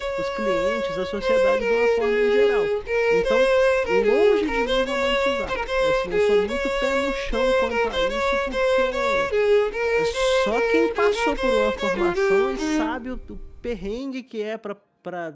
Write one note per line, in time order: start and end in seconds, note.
0.00 1.21 C#5
1.21 1.60 C5
1.60 2.00 A#4
2.00 2.81 G#4
2.87 3.24 A#4
3.24 3.84 C5
3.85 4.03 A#4
4.03 4.44 G#4
4.47 4.66 A#4
4.66 4.85 C5
4.85 5.46 C#5
5.48 5.55 C5
5.55 5.65 A#4
5.67 6.08 C5
6.11 6.48 G#4
6.48 7.29 C#5
7.32 7.69 C5
7.69 7.89 A#4
7.92 8.09 C5
8.09 8.50 C#5
8.51 8.92 C5
8.92 9.30 C#5
9.30 9.71 G#4
9.72 10.12 A#4
10.13 10.51 C5
10.51 10.91 A#4
10.95 11.14 G#4
11.14 11.34 A#4
11.36 11.77 C5
11.78 11.96 C#5
11.96 12.15 F4
12.15 12.55 G4
12.58 12.99 D#4